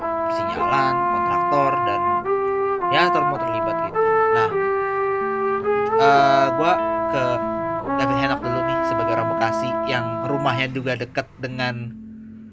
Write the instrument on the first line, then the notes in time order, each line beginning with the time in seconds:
trombone
0.00 E4
0.59 F4
2.24 G4
2.80 F4
3.34 E4
3.94 A4
4.50 G4
5.63 G#4
5.91 A4
6.16 E4
7.86 C#4
8.41 E4